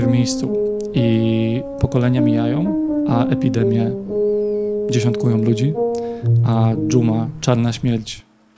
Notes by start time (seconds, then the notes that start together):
0.00 C4
0.46 G#3
0.95 C#4
2.15 D4
2.64 D#4
2.88 D4
3.11 C4
3.58 G3
4.08 G#3
5.74 A#3
6.22 A#2
6.72 D#3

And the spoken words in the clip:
w miejscu i pokolenia mijają, a epidemie dziesiątkują ludzi, a dżuma, czarna śmierć